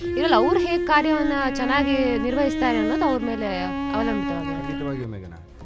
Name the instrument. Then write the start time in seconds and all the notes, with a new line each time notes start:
viola
0.01 F4
0.92 D#4
1.37 C#4
2.28 D#4
3.19 C#4